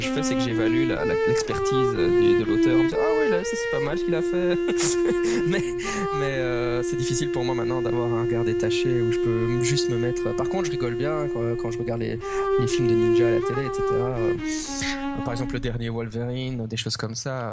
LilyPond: \new Staff \with { instrumentName = "viola" } { \time 4/4 \tempo 4 = 123 c'4 e'4 a'4 g'4 | f'4 e'4 a'4 ais'4 | f'1 | g'4 f'2.~ |
f'1~ | f'1~ | f'4 g'4 f'4. g'16 gis'16 | g'4 f'8 dis'8 cis'2 | }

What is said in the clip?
je fais, c'est que j'évalue l'expertise euh, de l'auteur. en me disant, ah oui, là, ça c'est pas mal ce qu'il a fait. mais mais euh, c'est difficile pour moi maintenant d'avoir un regard détaché où je peux juste me mettre. Par contre, je rigole bien quand, quand je regarde les, les films de ninja à la télé, etc. Euh, Par exemple, le dernier Wolverine, des choses comme ça.